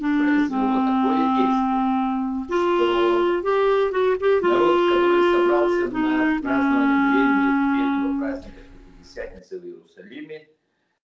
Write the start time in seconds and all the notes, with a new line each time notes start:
0.00 D4
0.48 C4
2.49 F4
3.42 G4
3.91 F#4
4.20 G4
4.41 F4
5.91 D#4
6.42 C#4